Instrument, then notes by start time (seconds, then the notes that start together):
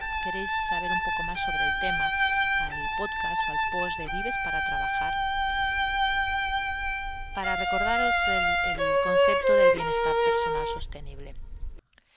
violin
0.00 A5
1.34 G5
2.71 A5
4.07 G5
7.42 F5
8.78 C#5
9.42 C5
9.78 A#4